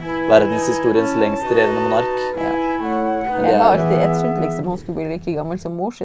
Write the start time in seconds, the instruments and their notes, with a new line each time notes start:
0.00 double bass E4, clarinet E4, horn B4, flute G#5
0.48 double bass D#4
0.93 double bass C#4, horn C#5, flute A5
1.41 double bass D#4, clarinet F#4, horn B4
2.34 clarinet E4, double bass E4, flute G#5
2.79 double bass A3, horn C#5, flute F#5
3.27 double bass B3, clarinet D#4, horn B4
3.52 horn A4
3.72 double bass E3, clarinet B3, horn G#4, flute E5